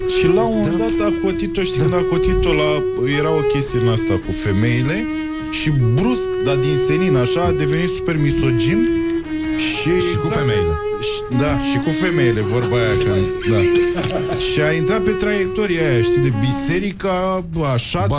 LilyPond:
\new Staff \with { instrumentName = "viola" } { \time 4/4 \tempo 4 = 114 fis'4 e'2 fis'4~ | fis'2 gis'4 fis'8 e'8 | dis'2. fis'4~ | fis'2.~ fis'8 e'8~ |
e'4. dis'4 gis'4.~ | gis'4. cis'4 dis'8 f'8 fis'8~ | fis'4. f'4 fis'4.~ | fis'2 f'4 cis'4 | }